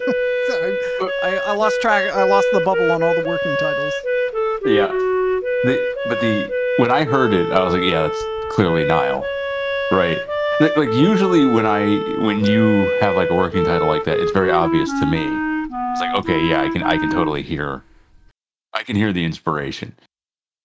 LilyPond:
\new Staff \with { instrumentName = "clarinet" } { \time 4/4 \tempo 4 = 111 b'2 cis''4 b'8 cis''8 | b'4 ais'8 b'8 cis''4. b'8 | a'8 g'8 fis'4 b'4 cis''4 | b'4 a'2. |
b'4 cis''2 d''4 | a'2. b'4~ | b'4 a'4 gis'8 fis'8 e'8 cis'8 | dis'4 b4 e'4 dis'4 | }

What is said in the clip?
I, I, I lost track. I lost the bubble on all the working titles. Yeah. The but the when I heard it, I was like, yeah, that's clearly Nile, right? Like, like usually when I when you have like a working title like that, it's very obvious to me. It's like, okay, yeah, I can I can totally hear, I can hear the inspiration.